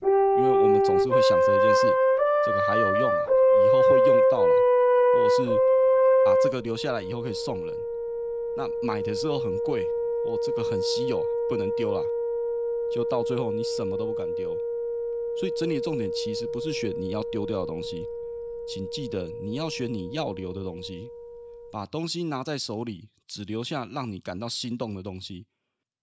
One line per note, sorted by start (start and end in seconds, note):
0.02 1.09 G4
1.09 2.18 C5
2.18 3.27 D5
3.27 4.36 C5
4.36 5.45 B4
5.46 6.56 C5
6.56 21.80 A#4